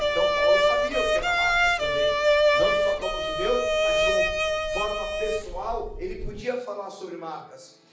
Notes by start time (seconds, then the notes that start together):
0.00 D5
0.91 D#5
1.22 F5
1.78 D5
3.01 D#5